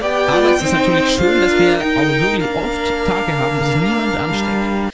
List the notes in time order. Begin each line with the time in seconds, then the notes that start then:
0.00 B3 G4 D5 G5
0.31 F4
0.59 C4 D#4 C5
1.17 D4 F4 F5
1.49 A#4
1.79 D#4 G5
2.39 A#3 D4 F5
4.29 G3